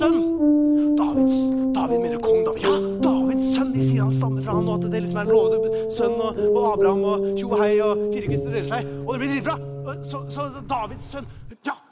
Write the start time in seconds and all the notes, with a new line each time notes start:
0.00 E4
0.38 D4
1.14 C4
1.88 A#3
2.23 A3
2.62 G3
2.99 C4
3.74 C3
4.51 F3
5.24 A3
5.97 A#3
6.36 G#3
6.75 G3
7.47 G#3
8.26 C#3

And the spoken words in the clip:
sønn. Davids, David mener kong David. Ja, Davids sønn! De sier han stammer fra han, og at det liksom er en lovede sønn. Og, og Abraham og tjo hei og fire deler seg. Og det blir dritbra! Så, så, så Davids sønn Ja,